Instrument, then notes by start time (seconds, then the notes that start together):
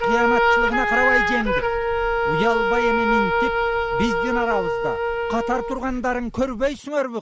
oboe
0.00 A#4
0.71 G#4
1.45 B4
1.61 A#4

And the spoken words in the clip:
кыянатчылыгына карабай жеңдик. Уялбай эми минтип биздин арабызда катар тургандарын көрбөйсүңөрбү